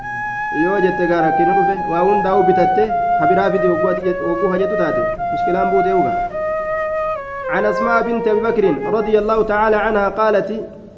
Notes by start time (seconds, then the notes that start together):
0.00 G#5
1.17 G5
1.74 G#5
2.28 F#5
2.87 F5
3.42 D#5
4.01 C#5
4.58 D#5
5.17 F5
6.30 D#5
7.15 C#5
7.44 C5
8.01 A#4
8.60 G#4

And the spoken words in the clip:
yoo jette gaa rakkinu dhufe waa hundaa'uu bitatte habiraa fidi wagguu hajjetu taate mushkilaan buutee uga عن أسماء بنت أبي بكر رضي الله تعالى عنها قالت